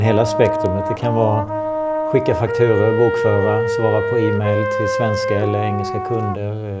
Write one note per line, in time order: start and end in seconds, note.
0.00 0.98 D#4
0.99 1.46 D4
1.46 2.45 D#4
2.45 4.42 A#4
4.43 5.41 C5
5.41 6.36 F#4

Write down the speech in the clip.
hela spektrumet. Det kan vara skicka fakturor, bokföra, svara på e-mail till svenska eller engelska kunder.